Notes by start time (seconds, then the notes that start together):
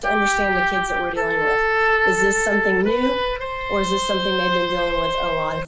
0.03 G4
1.15 A4
2.84 B4
3.40 C5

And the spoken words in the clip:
to understand the kids that we're dealing with. Is this something new? Or is this something they've been dealing with a lot? If